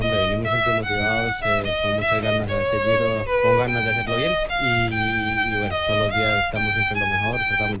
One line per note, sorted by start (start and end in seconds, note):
0.01 0.42 D#5
0.44 0.82 E5
0.82 1.41 F#5
1.41 1.62 E5
1.64 2.00 D#5
2.00 2.21 E5
2.22 2.43 D#5
2.48 3.26 C#5
3.26 3.66 B4
3.67 4.06 G5
4.06 4.47 D#5
4.49 4.90 F5
4.90 5.70 G5
5.70 6.10 D#5
6.10 6.51 F5
6.55 6.95 G5
6.95 7.32 G#5
7.32 7.73 G5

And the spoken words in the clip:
hombre, venimos siempre motivados, eh, con muchas ganas a este con ganas de hacerlo bien y, y bueno, todos los días estamos siempre lo mejor, tratamos